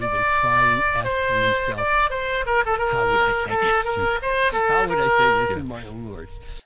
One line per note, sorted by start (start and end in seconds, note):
0.00 1.04 D5
1.04 1.74 C5
1.77 2.10 D5
2.10 2.45 C5
2.46 2.63 A#4
2.65 2.77 A4
2.77 3.47 A#4
3.49 3.84 A4
3.84 4.19 A#4
4.22 4.52 C5
4.52 4.87 A4
4.89 5.59 A#4